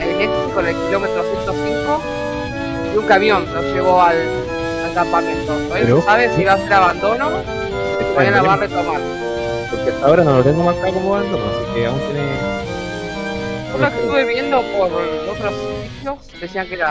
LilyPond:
<<
  \new Staff \with { instrumentName = "violin" } { \time 4/4 \tempo 4 = 121 d''4 e''2 fis''4 | gis''2 fis''4 e''4 | fis''4 gis''4 a''4 fis''8 g''8 | a''4 ais''8 a''8 g''8 fis''8 g''8 f''8~ |
f''8 e''4 f''8 g''2~ | g''8 a''2 d''4 dis''8~ | dis''8 f''4 g''2 f''8~ | f''2 dis''2 | }
  \new Staff \with { instrumentName = "horn" } { \time 4/4 a'4. b'8 cis''4 d''4~ | d''4 cis''8 b'8 a'8 b'8 cis''4 | b'2 a'2 | d''4. cis''8 dis''4 e''8 d''8~ |
d''8 c''8 ais'8 a'4 d''4 c''8~ | c''2~ c''8 ais'4.~ | ais'2 gis'8 ais'4 c''8 | ais'4. gis'8 ais'4 gis'4 | }
  \new Staff \with { instrumentName = "horn" } { \time 4/4 fis'4 e'4 a'2 | d'4 e'4 fis'4 gis'4 | fis'4 e'2 d'8 e'8 | fis'4 e'4 d'8 a'8 g'4~ |
g'4. f'2 e'8~ | e'8 f'2. ais8~ | ais8 d'4 dis'2~ dis'8~ | dis'4 d'4 ais4 c'4 | }
  \new Staff \with { instrumentName = "bassoon" } { \time 4/4 d'4 cis'4 a4 d'4 | b4 cis'4 d'4 cis'4 | dis'4 e'4 cis'4 d'8 cis'8 | b8 a8 g8 a8 b8 c'8 a8 b8~ |
b8 c'8 cis'8 d'8 c'8 ais4 c'8~ | c'8 f2 ais8 gis8 g8~ | g8 gis8 g8 f4 g4 gis8 | ais4 ais,4 dis4 gis4 | }
>>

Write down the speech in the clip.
eléctrico en el kilómetro 105 y un camión lo llevó al al campamento. Todavía no sabe si va a ser abandono o mañana va a retomar. Porque hasta ahora no lo tengo marcado como abandono, así que aún tiene. Por lo que estuve viendo por otros decían que era